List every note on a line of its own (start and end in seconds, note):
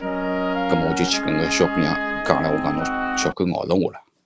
0.00 1.11 F#3
0.00 2.23 C#4
0.00 1.11 A#4
0.00 0.54 D#5
0.54 0.82 F5
0.82 1.09 F#5
1.10 2.21 G#3
1.10 2.78 G#4
1.10 3.32 D#5
2.21 3.32 G#2
2.21 3.32 C4
2.78 3.32 F#4